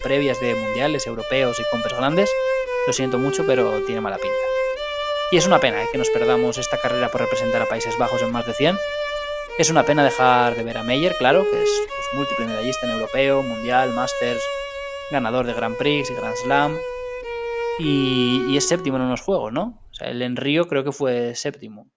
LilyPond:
\new Staff \with { instrumentName = "violin" } { \time 4/4 \tempo 4 = 101 c''2 d''4. c''8~ | c''8 b'8 g'2 c''4 | d''4 c''8 ais'8 a'4 d''4 | c''4 ais'8 c''8 d''2 |
ais'2 dis''4 gis'4 | cis''4 dis''4 cis''2~ | cis''2 b'2~ | b'4 ais'4 fis'2 | }